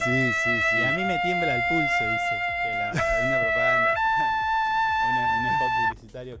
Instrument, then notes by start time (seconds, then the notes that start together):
trumpet
0.00 E5
0.97 F5
2.97 E5
3.95 A5